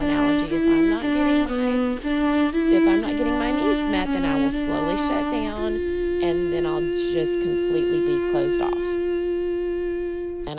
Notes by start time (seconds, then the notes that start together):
0.00 D4
0.50 E4
1.01 D4
1.48 B3
2.03 D4
2.52 E4
3.04 D4
4.05 C#4
4.52 D4
5.57 F4